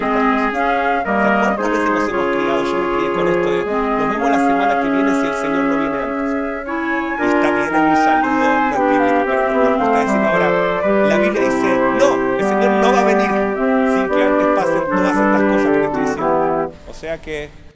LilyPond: <<
  \new Staff \with { instrumentName = "flute" } { \time 4/4 \tempo 4 = 115 dis''4 f''4 dis''4 c''4 | cis''2. dis''4 | f''4~ f''16 e''2~ e''8.~ | e''8. gis''2 g''4 gis''16~ |
gis''8. g''8 f''8 e''4 f''8 e''8 d''16~ | d''4.~ d''16 c''2 d''16~ | d''2 e''4 d''4 | c''4 b'4 a'4 g'4 | }
  \new Staff \with { instrumentName = "trumpet" } { \time 4/4 gis'2 ais'4 gis'4~ | gis'1~ | gis'1~ | gis'8. cis''4 ais'2 c''16~ |
c''8. g'2 c''4~ c''16~ | c''8. b'4 g'2~ g'16~ | g'1~ | g'8 a'4 g'4 fis'8 e'4 | }
  \new Staff \with { instrumentName = "clarinet" } { \time 4/4 c'4 cis'4 ais4 dis'4 | f'2. c'4 | cis'1~ | cis'8. e'4 f'4 dis'4~ dis'16~ |
dis'8. d'4 c'2 a'16~ | a'8. g'8 f'8 e'2 b16~ | b2 c'4 d'4 | e'8 d'2 c'8 b4 | }
  \new Staff \with { instrumentName = "bassoon" } { \time 4/4 gis4 cis'4 g4 gis4 | cis2 f4 gis4 | cis'1~ | cis'4.~ cis'16 d'4 dis'4 c'16~ |
c'8. b4 c'8 b8 a8 g8 f16~ | f8. g4 c2 g16~ | g2 c'4 b4 | e8 fis8 g4 d4 e4 | }
>>